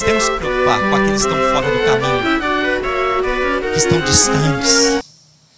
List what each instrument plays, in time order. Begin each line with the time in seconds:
0.00 cello A3, viola A4 C5, oboe E5
0.19 viola G4
0.40 cello B3, viola F#4 B4, oboe D5
0.80 cello G3, viola G4
1.20 cello C4, viola C5, oboe E5
1.61 cello B3, viola A4, oboe F#5
1.83 cello A3
1.99 cello B3, viola G4 D5, oboe G5
2.22 cello C#4, viola E4 E5
2.39 cello D4, viola F#4 D5, oboe F#5
2.63 viola B4
2.82 cello A#3, viola C#5, oboe E5
3.22 cello B3, viola B4, oboe D5
3.42 cello C#4
3.61 cello D#4, viola A#4, oboe F#5
3.82 cello C#4, viola F4
3.98 cello C4, viola D#4 G#4
4.22 cello G#3, viola C4
4.42 cello C#4, viola C#4, oboe F5
4.63 cello A#3, viola A#4
4.82 oboe F#5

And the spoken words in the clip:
temos que preocupar com aqueles que estão fora do caminho, que estão distantes,